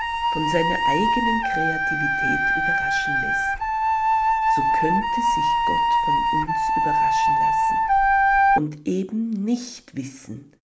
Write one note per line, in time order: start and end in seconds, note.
0.00 1.42 A#5
1.42 3.56 G5
3.58 5.01 A5
5.01 6.44 A#5
6.46 7.88 A5
7.88 8.58 G5